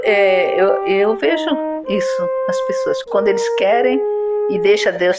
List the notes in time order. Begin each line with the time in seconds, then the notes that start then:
0.02 G4
1.22 D#4
1.84 C5
3.06 A#4
3.67 G#4